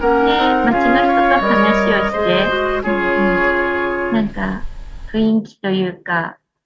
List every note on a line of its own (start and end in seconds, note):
0.00 0.35 A#3
0.00 0.35 C#4
0.00 0.71 A#4
0.00 0.70 F#5
0.35 0.70 C4
0.35 0.69 D#4
0.69 1.40 C#4
0.69 1.40 F4
0.69 1.07 G#4
0.69 1.40 F5
1.07 2.12 C#5
1.40 2.10 G3
1.40 2.12 A#4
1.40 2.81 D#5
2.12 2.83 G#3
2.12 2.47 G#4
2.12 2.82 C5
2.47 2.83 F#4
2.82 4.24 C#3
2.82 4.26 F4
2.82 4.24 G#4
2.82 4.25 C#5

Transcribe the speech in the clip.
で、街の人と話をして、なんか雰囲気というか、